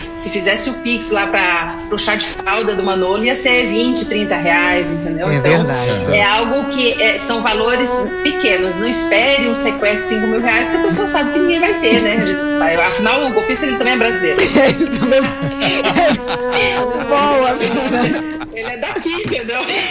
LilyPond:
\new Staff \with { instrumentName = "cello" } { \time 4/4 \tempo 4 = 104 e'1 | fis'2 e'4 d'4~ | d'4 b2 cis'4 | d'8 cis'8 b4 fis'4 e'4 |
cis'4 fis'4 e'4 d'4 | e'4 d'4 b'4 a'8 g'8 | fis'4 cis'2. | b4. ais16 gis16 ais4 dis'4 | }